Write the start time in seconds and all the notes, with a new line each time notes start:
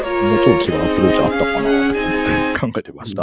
0.00 A#3 F4 A#4 C#5
0.67 C4 D#4 G#4 D#5
1.29 C#4 F5
1.65 F#5
1.93 C4 D#4 G#5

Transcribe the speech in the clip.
もうちょっと違うアプローチあったかなとか思って考えてました。